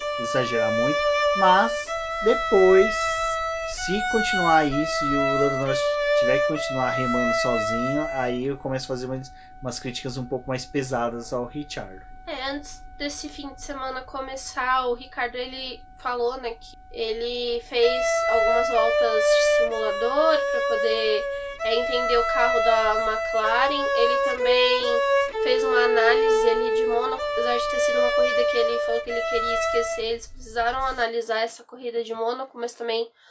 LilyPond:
\new Staff \with { instrumentName = "violin" } { \time 4/4 \tempo 4 = 64 d''2 e''2 | fis''4 e''4 d''4 e''4~ | e''4 fis''2.~ | fis''1~ |
fis''2. e''4 | d''4 cis''2 e''4~ | e''4 cis''4 b'8 cis''8 a'4~ | a'4 d''2 e''4 | }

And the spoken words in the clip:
exagerar muito, mas depois, se continuar isso e o Lando Norris tiver que continuar remando sozinho, aí eu começo a fazer umas, umas críticas um pouco mais pesadas ao Richard. É, antes desse fim de semana começar, o Ricardo ele falou, né, que ele fez algumas voltas de simulador para poder é, entender o carro da McLaren. Ele também fez uma análise ali de Mônaco, apesar de ter sido uma corrida que ele falou que ele queria esquecer, eles precisaram analisar essa corrida de Mônaco, mas também